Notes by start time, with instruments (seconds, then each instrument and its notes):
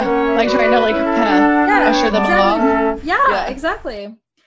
0.00 bassoon A#3, clarinet C#4, oboe C#5, flute F#5
0.26 flute E5
0.41 bassoon B3, clarinet F#4, oboe B4, flute D5
0.87 bassoon C#4, clarinet E4, flute E5
1.05 oboe A4
1.27 bassoon D4, clarinet D4, flute F#5
1.68 bassoon B3, oboe B4, flute G5
1.92 oboe C#5
2.08 bassoon G3, clarinet B3, oboe D5, flute A5
2.31 flute D5
2.54 bassoon A3, clarinet C#4, oboe A4, flute E5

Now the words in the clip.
Like, like trying to like kind of yeah, usher them exactly. along. Yeah, yeah, exactly.